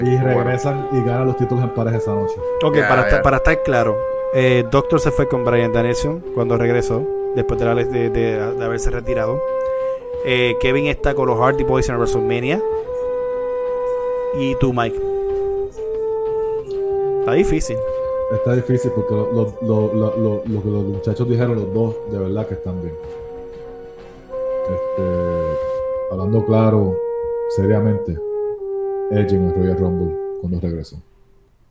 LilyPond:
\new Staff \with { instrumentName = "horn" } { \time 4/4 \tempo 4 = 63 g'2 a'8 b'8 c''4~ | c''4 b'4. g'4.~ | g'4. c''4 b'4 a'8~ | a'8 g'8 a'8 b'2 g'8~ |
g'8 a'4 g'4 c''4 b'8~ | b'8 c''4 ais'2~ ais'8~ | ais'4. c''2 gis'8 | ais'4. gis'8 g'2 | }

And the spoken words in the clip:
Y todo bueno. regresan y ganan los títulos en pareja esa noche. Ok, para. Estar, para estar claro, eh, Doctor se fue con Brian Danielson cuando regresó, después de, la- de- de- de haberse retirado. Eh, Kevin está con los Hardy Boys en WrestleMania. Y tú, Mike. Está difícil. Está difícil porque lo, lo- lo- lo- lo- lo que los muchachos dijeron, los dos, de verdad que están bien. Este, hablando claro, seriamente, Edge en el Royal Rumble cuando regresó.